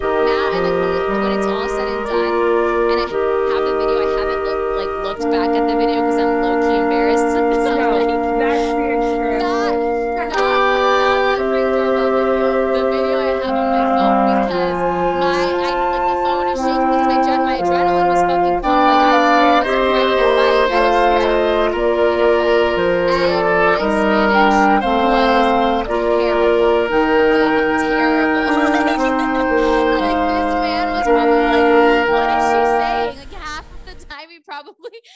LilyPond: <<
  \new Staff \with { instrumentName = "flute" } { \time 4/4 \tempo 4 = 58 dis''2 d''4 dis''4~ | dis''4 f''2.~ | f''2 g''4 e''4~ | e''4 f''4 gis''4 a''4 |
g''4 f''4 g''8 f''8 dis''4 | f''8 dis''8 d''4 c''8 d''8 dis''8 g''8 | f''4 d''4 g''2~ | g''4 f''2 g''4 | }
  \new Staff \with { instrumentName = "oboe" } { \time 4/4 ais'1~ | ais'1~ | ais'2 d''4 c''4~ | c''1~ |
c''2 d''4 c''4~ | c''4 ais'4. a'8 ais'4 | c''4 ais'2. | c''2 ais'2 | }
  \new Staff \with { instrumentName = "clarinet" } { \time 4/4 g'2 f'4 g'4~ | g'4 d'2.~ | d'2 g'2~ | g'4 c'4 f'2 |
e'4 f'4 d'4 g'4 | f'2. dis'8 d'8 | c'4 f'4 dis'2~ | dis'2 d'4 ais4 | }
  \new Staff \with { instrumentName = "bassoon" } { \time 4/4 dis8 f8 g8 gis8 ais4 dis4~ | dis4 ais2.~ | ais2 b4 c'4~ | c'4 gis8 g8 f4 f'4 |
c'4 f4 b4 c'8 ais8 | a4 ais4 f4 g4 | a4 ais4 dis4 dis'8 d'8 | c'8 ais8 gis4 ais4 dis4 | }
>>